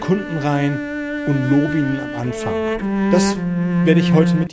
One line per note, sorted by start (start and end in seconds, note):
0.00 2.22 D4
2.23 2.79 A3
2.80 3.35 G3
3.35 4.46 F3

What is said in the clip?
Kunden rein und loben ihn am Anfang. Das werde ich heute mit